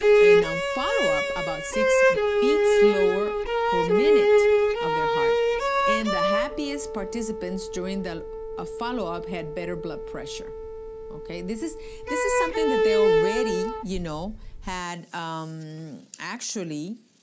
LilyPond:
\new Staff \with { instrumentName = "violin" } { \time 4/4 \tempo 4 = 139 gis'4 cis''2. | c''4 gis'2. | ais'4 gis'2 ais'4~ | ais'4 cis''4 d''4 a'4~ |
a'1~ | a'1~ | a'1 | b'4 a'2. | }